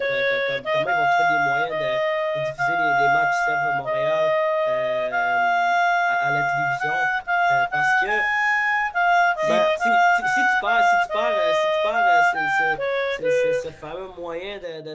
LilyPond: \new Staff \with { instrumentName = "clarinet" } { \time 4/4 \tempo 4 = 141 cis''4. dis''8 f''2 | dis''2 f''2~ | f''4 dis''2. | f''1 |
fis''4 f''4 fis''4 gis''4~ | gis''4 f''4 dis''4 f''4 | fis''4 f''4 dis''2 | f''4 g''4 cis''4 b'4 | }